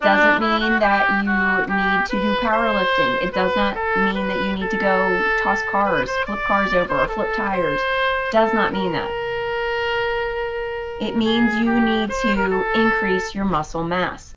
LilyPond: \new Staff \with { instrumentName = "oboe" } { \time 4/4 \tempo 4 = 144 d'4 e'8 fis'8 g'4 fis'4 | g'4 b'4 c''2 | b'4 a'4 b'4 a'4~ | a'2 b'8 c''8 d''4~ |
d''8 c''8 a'4 c''2 | a'4 ais'2.~ | ais'2. gis'4 | g'4 c''8. ais'16 a'2 | }